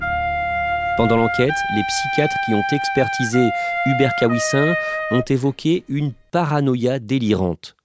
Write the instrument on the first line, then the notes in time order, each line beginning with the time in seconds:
trumpet
0.00 F5
1.47 G5
3.32 F5
4.28 D#5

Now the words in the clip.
Pendant l'enquête, les psychiatres qui ont expertisé Hubert Kawissin ont évoqué une paranoïa délirante.